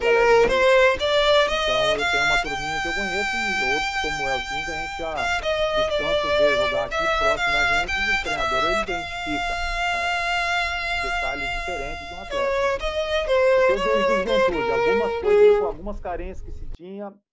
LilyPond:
\new Staff \with { instrumentName = "violin" } { \time 4/4 \tempo 4 = 122 ais'4 c''4 d''4 dis''4 | f''4 g''2.~ | g''2~ g''8 f''8 dis''4 | d''2 e''4 f''4 |
g''8. f''16 e''4 f''2~ | f''1~ | f''4 cis''4 dis''4 c''4 | cis''4 c''8 ais'4. gis'4 | }